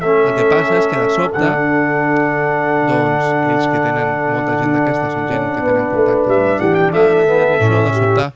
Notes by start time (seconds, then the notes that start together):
0.00 A3 C#4 A4 E5
1.32 D3 D4 F#5
4.61 D4
5.29 C#4
5.59 B3 B4
5.93 A3
6.26 G3 E5
6.59 E3 G4 F#5
6.74 G5
6.91 A3 A4 E5
7.26 B3
7.59 A2 C#4
7.92 G4